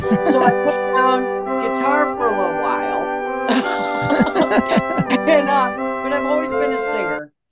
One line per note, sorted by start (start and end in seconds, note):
0.00 1.44 G3
0.00 1.46 B3
0.00 6.50 G4
0.00 1.44 D5
1.44 2.17 C4
1.44 2.16 C4
1.44 2.17 E5
2.16 4.33 B3
2.16 3.24 D4
2.16 3.62 G5
3.25 3.61 C4
3.61 4.33 D4
3.61 4.33 F5
4.33 5.05 C4
4.33 5.04 C4
4.33 5.05 E5
5.04 5.76 G3
5.04 5.75 B3
5.04 5.77 D5
5.75 6.48 C4
5.75 6.84 C4
5.75 6.49 E5
6.50 7.19 A3
6.50 7.19 C5
6.50 7.19 F5
6.84 7.19 D4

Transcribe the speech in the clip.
So I put down guitar for a little while. and uh but I've always been a singer.